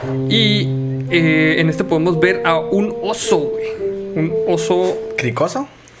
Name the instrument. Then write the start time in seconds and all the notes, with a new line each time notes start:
tuba
0.01 C3
1.06 C4
2.11 A#3
3.23 A3
3.77 G3
4.27 A3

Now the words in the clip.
Y eh, en este podemos ver a un oso, güey. Un oso ¿Cricoso?